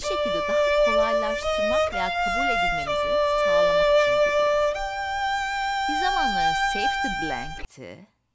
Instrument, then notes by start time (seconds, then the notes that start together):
violin
0.03 D5
1.42 D#5
1.91 F5
2.87 D5
4.74 G5